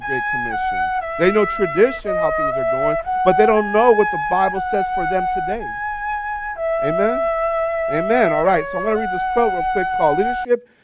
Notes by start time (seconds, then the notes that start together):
0.00 G#5
0.50 F#5
1.00 E5
2.04 D#5
2.51 E5
3.04 F#5
3.53 G#5
4.53 F#5
5.59 G#5
6.55 E5
8.44 C#5
8.94 F#5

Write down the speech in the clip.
Great Commission. They know tradition, how things are going, but they don't know what the Bible says for them today. Amen? Amen. All right, so I'm going to read this quote real quick called Leadership